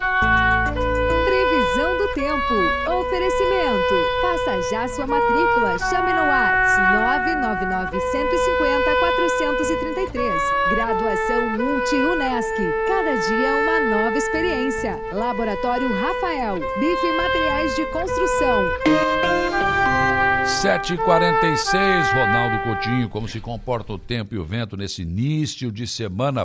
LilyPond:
\new Staff \with { instrumentName = "oboe" } { \time 4/4 \tempo 4 = 83 fis'4 b'2 cis''4 | b'2. ais'4 | fis'2. b'4~ | b'2 cis''4 a'4 |
b'4 a'2.~ | a'4 b'2 c''4~ | c''4 b'4 c''4 g'4~ | g'4 a'4 g'2 | }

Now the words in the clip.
Previsão do tempo. Oferecimento. Faça já sua matrícula. Chame no Whats 999 150 433. Graduação Multi-UNESC. Cada dia uma nova experiência. Laboratório Rafael. Bife Materiais de Construção. 7h46, Ronaldo Coutinho, como se comporta o tempo e o vento nesse início de semana?